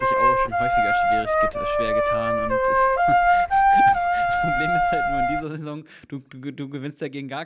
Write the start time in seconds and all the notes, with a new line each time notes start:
0.00 C5
0.50 F5
1.24 D#5
1.53 D5
2.49 C5
2.97 F5
3.50 G5
3.94 F5